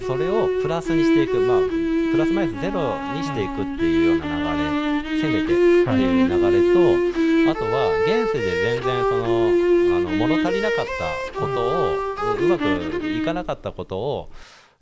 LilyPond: \new Staff \with { instrumentName = "viola" } { \time 4/4 \tempo 4 = 143 fis'2 e'4 fis'4 | e'2 cis'2~ | cis'4 e'4 d'2 | dis'4 f'4 c'4 f'4~ |
f'4 e'4 a'2 | ais'4 g'4 f'2 | dis'4 ais'4 c''4 g'4~ | g'4 gis'8 f'8 d'8 dis'16 f'16 dis'4 | }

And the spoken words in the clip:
それをプラスにしていく、まあ、プラスマイナスゼロにしていくっていうような流れ、せめてっていう流れと、あとは現世で全然そのあの物足りなかったことを、ううまくいかなかったことを、